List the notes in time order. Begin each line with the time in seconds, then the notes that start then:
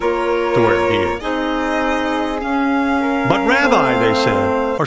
0.00 A#3 F4 A#4 C#5
1.20 C4 D#4 G#4 D#5
2.40 C#4 F5
3.00 A#4
3.58 A3 C4 C5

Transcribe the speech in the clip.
to where he is. But, Rabbi, they said, a